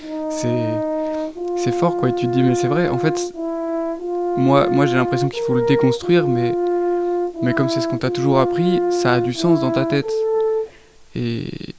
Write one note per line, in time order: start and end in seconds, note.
0.00 1.33 D#4
1.35 3.34 F4
3.34 3.99 E4
3.99 5.32 F4
5.33 6.00 A#4
6.02 7.34 F4
7.34 8.00 E4
8.03 9.34 F4
9.34 10.01 E4
10.02 10.68 A4